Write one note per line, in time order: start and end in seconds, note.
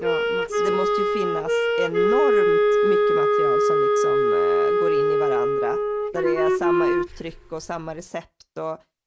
0.00 0.47 A#4
0.49 1.43 G#4
1.44 1.91 A#4
1.91 6.13 G#4
6.13 6.23 F#4
6.23 6.34 F4
6.34 6.57 F#4
6.58 7.05 F4